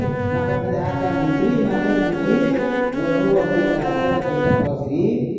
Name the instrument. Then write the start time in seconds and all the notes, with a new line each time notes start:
cello
0.00 B3
0.88 C#4
1.71 D4
2.13 C#4
2.57 B3
2.93 C#4
3.39 D4
3.82 C4
4.22 B3